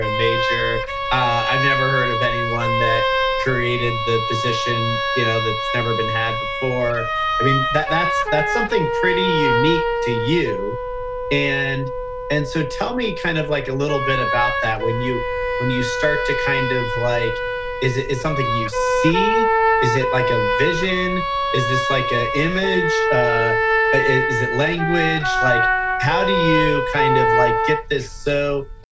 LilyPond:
\new Staff \with { instrumentName = "oboe" } { \time 4/4 \tempo 4 = 69 c''4 cis''2 c''4 | cis''1 | dis''4 cis''8 gis'8 ais'2 | b'1 |
cis''4 b'2.~ | b'4 cis''8 b'8 a'4 b'4 | cis''2 a'2~ | a'8 g'8 fis'4 b'4 a'4 | }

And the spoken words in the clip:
own major. Uh, I've never heard of anyone that created the position you know that's never been had before. I mean that that's that's something pretty unique to you. And and so tell me kind of like a little bit about that when you when you start to kind of like is it is something you see? Is it like a vision? Is this like an image? Uh is it language? Like how do you kind of like get this so